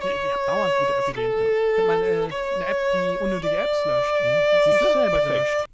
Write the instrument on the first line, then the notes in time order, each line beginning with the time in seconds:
violin
0.00 C#5
1.15 A4
2.30 C#5
3.42 D5